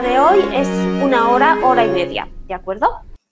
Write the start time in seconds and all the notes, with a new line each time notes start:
0.00 A#3 C#4 F4 C#5
0.29 G#3
0.54 F#3 A#4 D#5
1.05 G#3 C4 G#4
1.59 C#3 F4 C#5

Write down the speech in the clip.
de hoy es una hora, hora y media, ¿de acuerdo?